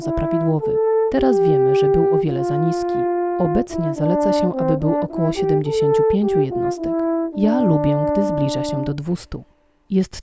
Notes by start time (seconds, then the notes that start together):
0.00 E4
0.59 A4
1.14 G4
2.26 F4
3.70 E4
3.95 D4
4.51 C4
4.81 D4
5.09 E4
5.34 G4
5.64 A4
6.20 G4
6.50 F4
6.76 E4
7.32 D4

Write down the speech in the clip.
za prawidłowy. Teraz wiemy, że był o wiele za niski. Obecnie zaleca się, aby był około 75 jednostek. Ja lubię, gdy zbliża się do 200. Jest